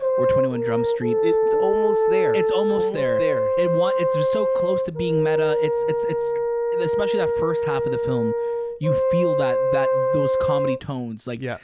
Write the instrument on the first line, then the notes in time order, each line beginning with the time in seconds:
horn
0.00 C5
0.51 A#4
1.00 A4
2.95 C5
4.94 A#4
8.82 C5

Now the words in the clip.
or Twenty One Jump Street, It's almost there. it's almost, there. There. It want it's so close to being meta. It's it's it's especially that first half of the film. You feel that that those comedy tones, like Yeah.